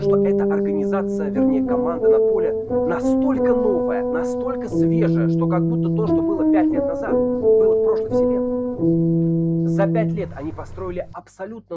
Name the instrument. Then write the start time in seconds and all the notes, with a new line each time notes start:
tuba
0.00 G3
1.35 C4
1.66 B3
2.00 A3
2.69 B3
3.02 C4
3.36 B3
4.71 E3
6.07 E4
6.36 D#4
6.73 C#4
7.09 B3
7.41 A3
8.10 B3
8.79 E3